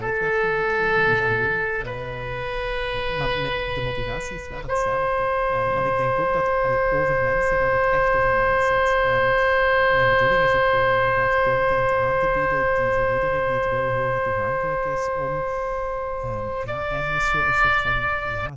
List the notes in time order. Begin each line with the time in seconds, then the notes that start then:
0.00 A4
1.85 B4
4.67 C5
16.67 D5